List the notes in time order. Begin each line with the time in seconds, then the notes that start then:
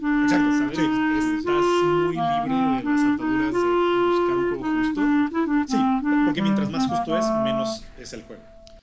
0.00 D4
0.72 D#4
1.43 F4
2.14 A#3
2.44 C4
2.82 D4
3.18 D#4
3.51 F4
4.59 D#4
4.93 D4
5.31 E4
5.46 D4
5.68 C4
6.01 D4
6.33 G3
6.72 C4
6.87 A#3
7.07 A3